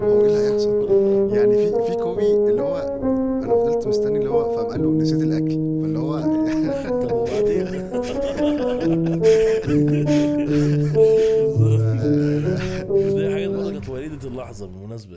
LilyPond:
\new Staff \with { instrumentName = "tuba" } { \time 4/4 \tempo 4 = 140 gis2 g4 gis4 | ais4 gis4 cis'4 c'4 | ais4 gis4 ais4 dis4~ | dis2~ dis8 dis'4 cis'8 |
b8 ais8 gis8 fis4 b8 cis'8 d'8 | b8 e4 a4 d4 d'8~ | d'8 d4 a4. a,4 | d4 fis4 g2 | }